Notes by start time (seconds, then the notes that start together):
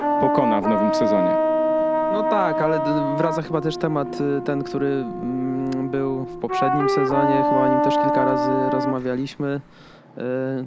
0.00 D4
0.64 D#4
3.42 F4
6.48 F#4
6.79 G4
7.12 D4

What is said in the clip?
pokona w nowym sezonie. No tak, ale wraca chyba też temat y, ten, który mm, był w poprzednim sezonie, chyba o nim też kilka razy rozmawialiśmy y,